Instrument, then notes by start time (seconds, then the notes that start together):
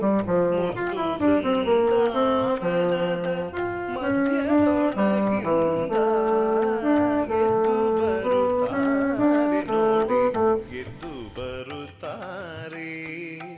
bassoon
0.00 G3
0.26 F3
0.75 F4
0.96 E4
1.19 D4
1.43 C4
1.65 A#3
2.13 C4
2.61 F3
3.52 F4
4.01 C#4
4.46 D4
4.95 G3
5.43 E3
5.88 A3
6.81 D4
7.28 A3
8.21 B3
8.70 C#4
9.17 D4
9.66 A3
10.07 B3
10.34 A3